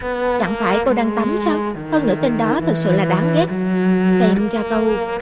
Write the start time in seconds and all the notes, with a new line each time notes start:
0.01 B3
0.43 A#3
0.87 G#3
1.74 D#3
2.60 E3
3.49 F#3
4.37 A#3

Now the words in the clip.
Chẳng phải cô đang tắm sao? Hơn nữa tên đó thật sự là đáng ghét. Xem ra câu